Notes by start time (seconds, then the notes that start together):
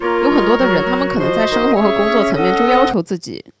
0.00 A#3 F4 A#4 C#5
0.29 G#3
0.58 F#3 F#4
1.16 F3 C5 D#5
1.50 D#3
1.75 C#3 G#4 C#5 E5
2.04 C#4
2.33 A4 D#5 F#5
2.66 C4